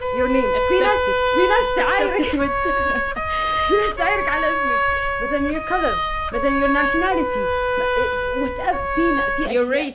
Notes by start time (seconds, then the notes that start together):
0.00 B4
2.37 C#5
3.15 D#5
3.96 C#5
5.53 D#5
6.32 C#5
7.10 B4
8.71 C#5